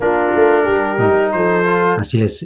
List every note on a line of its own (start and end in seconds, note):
0.00 0.31 A#3
0.00 0.98 D4
0.00 0.63 F4
0.00 1.32 A#4
0.34 0.67 A3
0.63 1.33 G3
0.63 1.30 G4
0.98 1.65 D#4
1.32 1.99 F3
1.32 1.99 A4
1.32 1.98 C5
1.66 1.99 F4